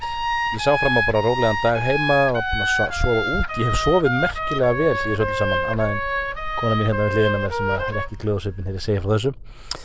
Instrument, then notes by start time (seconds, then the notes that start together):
oboe
0.00 A#5
0.58 G#5
1.14 A#5
1.74 G#5
2.34 F#5
2.90 F5
3.48 D#5
4.03 F5
4.34 D#5
4.61 C#5
5.18 C5
5.78 C#5
6.35 D#5
6.91 C5
7.50 A#4
7.78 C5
7.91 C#5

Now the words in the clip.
Ég sá fram á bara rólegan dag heima og var búin að sofa út ég hef sofið merkilega vel í þessu öllu saman annað en kona mín hérna við hliðina mér sem er ekki glöðsöpinn hér ég segja frá þessu.